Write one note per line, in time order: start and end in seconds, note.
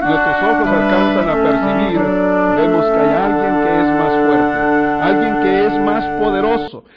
0.00 1.27 D4
0.00 0.64 D4
0.00 0.64 F#4
0.00 0.64 F#5
0.64 1.28 G3
0.64 1.27 B4
0.64 1.91 E5
1.27 1.60 A3
1.27 1.91 C#4
1.27 6.68 A4
1.60 1.92 G3
1.93 2.57 F#3
1.93 2.86 D4
1.93 2.56 D5
2.56 3.17 A3
2.56 3.19 E5
2.86 3.18 C#4
3.17 6.68 D3
3.17 6.68 D4
3.17 6.68 F#5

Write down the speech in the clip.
nuestros ojos alcanzan a percibir, vemos que hay alguien que es más fuerte, alguien que es más poderoso,